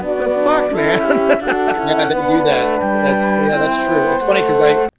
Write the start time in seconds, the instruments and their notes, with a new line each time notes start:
0.00 cello B3, horn D4, saxophone F#4, flute D5
0.19 horn B3
0.34 horn D4
0.70 cello C#4, saxophone E4, horn A4, flute E5
1.03 horn G4
1.40 cello D4, horn F#4, saxophone A4, flute F#5
1.75 cello C#4, horn E4
2.11 cello B3, horn D4, saxophone B4
2.46 cello A3
2.80 cello G3, flute G5
3.50 cello C4, horn E4, saxophone C5
3.85 cello B3
4.18 cello A3, horn A4, flute F#5